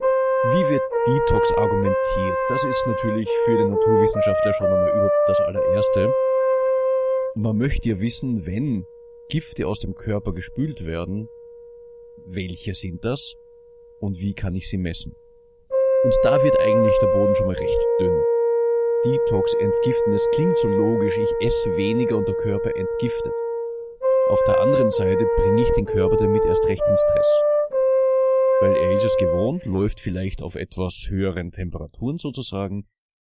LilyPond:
\new Staff \with { instrumentName = "horn" } { \time 4/4 \tempo 4 = 65 c''4 ais'4 c''4. ais'8 | a'8 dis''8 d''4 c''2 | ais'1~ | ais'1~ |
ais'4 c''2 ais'4~ | ais'1~ | ais'2 c''4 ais'4 | a'4 d''4 c''2 | }